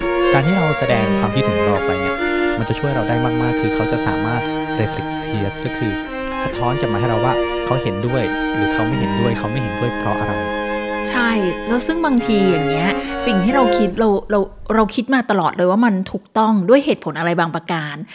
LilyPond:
<<
  \new Staff \with { instrumentName = "violin" } { \time 4/4 \tempo 4 = 138 cis''4 f''4 dis''2 | f''2 g''2~ | g''1~ | g''2~ g''8 gis''8 ais''4~ |
ais''2~ ais''8 g''4.~ | g''8 ais''4 gis''2~ gis''8~ | gis''1 | f''2 fis''4 f''4 | }
  \new Staff \with { instrumentName = "violin" } { \time 4/4 ais'8 c''8 cis''2 c''4 | cis''4 ais'2.~ | ais'1~ | ais'2 c''4 d''4~ |
d''2~ d''8 ais'4.~ | ais'4. c''2~ c''8~ | c''1 | gis'2 cis''4 c''4 | }
  \new Staff \with { instrumentName = "viola" } { \time 4/4 f'4 ais'2 gis'4~ | gis'4 f'4 dis'2~ | dis'1~ | dis'2. f'4~ |
f'2~ f'8 dis'4.~ | dis'1~ | dis'1 | cis'2. f'4 | }
  \new Staff \with { instrumentName = "cello" } { \time 4/4 ais2 g4 gis4 | cis'4 d'4 dis'2~ | dis'4 dis2.~ | dis4 dis'4 c'4 ais4~ |
ais2~ ais8 dis'4.~ | dis'8 g4 gis2~ gis8~ | gis1 | cis4 cis'8 c'8 ais4 gis4 | }
>>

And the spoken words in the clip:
การที่เราแสดงความคิดเห็นของเราออกไปเนี่ยมันจะช่วยเราได้มากๆ คือเขาจะสามารถ reflect ก็คือสะท้อนกลับมาให้เราว่าเขาเห็นด้วยหรือเขาไม่เห็นด้วยเขาไม่เห็นด้วยเพราะอะไรใช่แล้วซึ่งบางทีอย่างเงี้ยสิ่งที่เราคิดเราเราเราคิดมาตลอดเลยว่ามันถูกต้องด้วยเหตุผลอะไรบางประการ